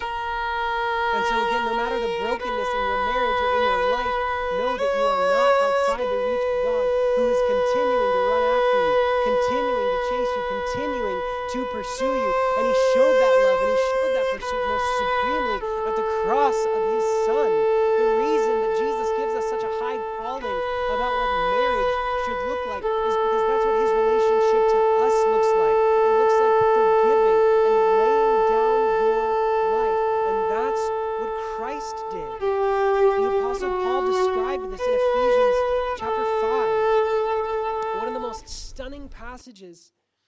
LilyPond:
\new Staff \with { instrumentName = "violin" } { \time 4/4 \tempo 4 = 50 ais'2 b'2 | cis''4 b'2.~ | b'2 c''2 | b'4 a'2.~ |
a'4 b'2 a'4~ | a'1~ | a'2. g'4 | fis'4 b'4 a'2 | }